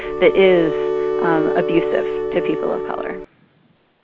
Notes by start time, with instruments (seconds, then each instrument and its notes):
0.00 bassoon D3, viola F#4, horn A4, trumpet D5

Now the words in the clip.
that is um, abusive to people of color.